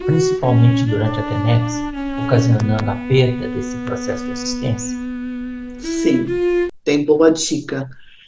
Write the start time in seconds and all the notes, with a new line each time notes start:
0.00 F#4
0.44 C#4
0.87 D4
1.93 C#4
2.60 B3
5.83 E4
6.27 F4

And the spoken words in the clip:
principalmente durante a TENEPS, ocasionando a perda desse processo de assistência? Sim, tem boa dica.